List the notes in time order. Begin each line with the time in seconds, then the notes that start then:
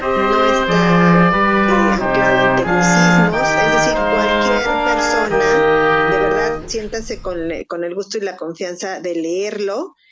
0.00 C4 G4 C5 D#5
0.67 F3 G#4 D5
1.31 G3 G4 B4
1.68 F4
1.99 C3 D#4 G4 C5
2.62 F3 D4 G#4 F5
3.30 D#3 D#4 G4 G5
3.93 G#3 C5 F5
4.61 A#3 D4 A#4
4.95 G#4
5.28 D#3 A#3 G4 D#5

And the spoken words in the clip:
no está eh, anclado en tecnicismos, es decir, cualquier persona de verdad siéntase con, con el gusto y la confianza de leerlo,